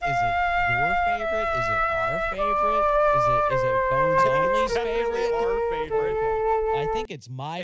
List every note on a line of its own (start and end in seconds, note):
0.01 1.18 F5
1.18 2.35 E5
2.37 3.50 D5
3.50 4.67 C5
4.68 5.86 A#4
5.89 7.05 A4